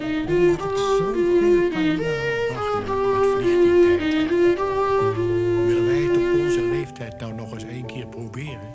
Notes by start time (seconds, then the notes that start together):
0.00 D#4
0.28 F4
0.59 G4
1.14 F4
1.71 D#4
1.98 A#4
2.55 G#4
2.87 G4
3.42 F4
3.98 D#4
4.28 F4
4.57 G4
5.15 F4